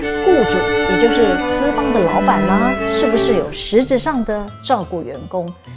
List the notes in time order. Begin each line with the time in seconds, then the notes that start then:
0.00 D4 A4 F#5
1.06 C#4
1.39 B3 B4
1.71 A3
2.06 G3 E5
2.75 A3 C#4 A4
3.12 G4